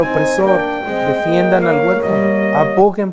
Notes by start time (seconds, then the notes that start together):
0.00 C4 D#4 C5 G#5
0.41 A#3 D4 D5 G5
0.83 G#3 C4 D#5
1.21 A#3
1.60 A#3 C#5 F5
2.02 G3 D#5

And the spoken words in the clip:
opresor. Defiendan al huérfano. Aboguen